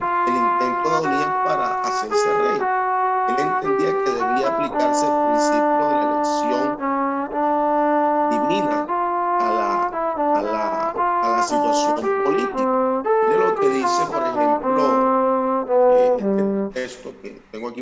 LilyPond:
\new Staff \with { instrumentName = "trombone" } { \time 4/4 \tempo 4 = 115 f'2 fis'2 | gis'4 fis'2 g'4 | fis'8 e'8 d'2.~ | d'4 cis'4 d'2~ |
d'4 f'2 e'8 d'8 | e'4 f'4 d'4 g'4 | c'4 a'4 g'8 f'8 e'8 d'8 | c'2 b4 g4 | }